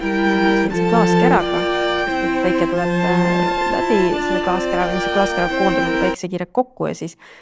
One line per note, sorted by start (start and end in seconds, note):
0.00 0.70 G3
0.00 0.69 E4
0.00 0.69 A#4
0.00 0.68 G5
0.70 1.38 F3
0.70 2.07 F4
0.70 1.39 A4
0.70 1.38 A5
1.38 2.06 A#3
1.38 2.05 D5
1.38 2.75 G5
2.05 2.74 C4
2.05 2.75 E4
2.05 4.10 C5
2.74 3.43 F3
2.74 5.47 F4
2.74 4.78 A5
3.45 3.77 F4
3.77 4.11 E4
4.11 4.45 D4
4.11 5.48 D5
4.46 4.80 C4
4.78 5.49 A#3
4.78 6.15 G5
5.47 6.15 C4
5.47 6.15 E4
5.47 5.82 C5
5.84 6.15 A#4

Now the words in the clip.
sellise klaaskäraga kust noh, päike tuleb äh, läbi selle klaaskera või see klaaskera koondub nagu päikesekiirelt kokku ja siis